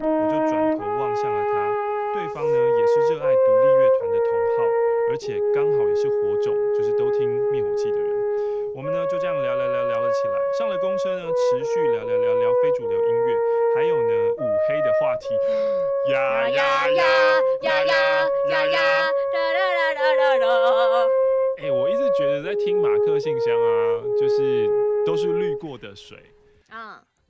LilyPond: \new Staff \with { instrumentName = "horn" } { \time 4/4 \tempo 4 = 75 dis'4 gis'2 ais'4 | c''4 ais'4. gis'4.~ | gis'2. cis''4~ | cis''2 b'8 ais'8 b'4 |
ais'2 dis''4 cis''4~ | cis''4 c''4 cis''2~ | cis''4 c''2 cis''4 | gis'4 ais'4 gis'2 | }